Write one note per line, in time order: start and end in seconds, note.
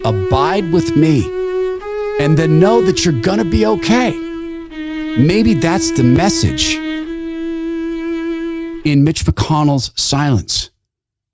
0.00 0.58 F#4
0.58 1.17 E4
1.20 1.78 F#4
1.80 2.37 G#4
2.37 2.93 F#4
2.93 4.70 E4
4.70 5.28 D#4
5.28 6.45 E4
6.45 7.04 D#4
7.05 8.82 E4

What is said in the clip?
Abide with me. And then know that you're going to be okay. Maybe that's the message in Mitch McConnell's silence